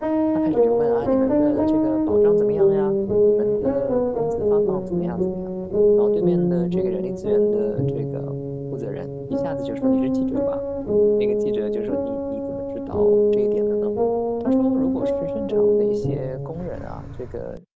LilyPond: \new Staff \with { instrumentName = "tuba" } { \time 4/4 \tempo 4 = 116 dis'4 ais4 c'8 d'8 dis'4 | gis4 g4 gis4 cis'8 b8 | ais8 gis8 fis8 f8 fis4 gis4 | f4 fis4 gis4 cis4~ |
cis2 cis'4 c'4 | cis'4 gis2 cis'4~ | cis'4 gis2 ais4 | c'4 cis'4 gis4 cis4 | }